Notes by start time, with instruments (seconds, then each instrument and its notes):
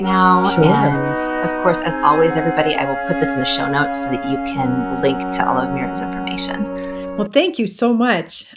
0.00 bassoon F#3, clarinet C#4, oboe A#4, flute F#5
0.88 bassoon B3, clarinet D#4, oboe F#4, flute D#5
1.81 bassoon C4, oboe G#4, flute G#5
2.28 flute F#5
2.72 bassoon C#4, clarinet C#4, flute F5
3.66 bassoon C#3
4.53 bassoon F#3, oboe A#4, flute F#5
6.40 flute C#5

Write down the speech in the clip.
now. Sure. And of course, as always, everybody, I will put this in the show notes so that you can link to all of Mira's information. Well, thank you so much.